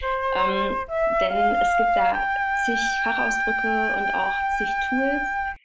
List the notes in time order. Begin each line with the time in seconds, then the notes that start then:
0.01 C5
0.87 E5
1.28 F5
2.13 G5